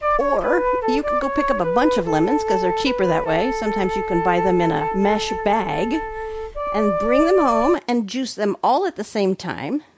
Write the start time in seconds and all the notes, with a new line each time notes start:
0.01 D5
0.19 C#5
0.42 B4
0.81 A4
1.02 D5
1.20 C#5
1.62 B4
2.05 A4
2.85 B4
3.25 A4
6.54 D5